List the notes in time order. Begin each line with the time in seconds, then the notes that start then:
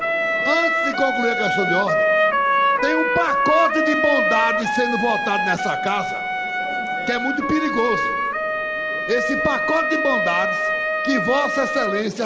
0.00 E5
0.93 F#5
1.86 D#5
2.31 C#5
2.78 B4
3.26 C#5
3.69 D#5
4.63 G#5
5.57 F#5
7.40 C#5
8.32 D#5